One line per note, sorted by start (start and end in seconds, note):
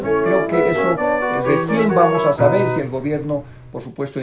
0.00 0.48 A3
0.00 0.47 C#4
0.00 0.72 E4
0.00 0.25 C#5
0.25 0.48 D5
0.48 0.71 G#3
0.48 0.74 B3
0.48 0.96 E5
0.72 0.97 A#3
0.72 0.97 C#4
0.72 0.95 F#4
0.96 1.44 B3
0.96 1.21 D4
0.96 1.20 C#5
0.96 1.43 D5
1.20 1.43 F#4
1.20 1.66 B4
1.43 1.89 E3
1.43 1.67 G4
1.43 1.67 C#5
1.66 1.88 C#4
1.66 1.75 A#4
1.66 1.78 D5
1.75 1.87 G#4
1.75 1.89 E5
1.88 2.36 F#3
1.88 2.12 F#4
1.88 2.34 A#4
1.88 2.36 C#5
2.13 2.36 E4
2.36 2.85 B2
2.36 2.83 D#4
2.36 2.84 F#4
2.36 2.85 B4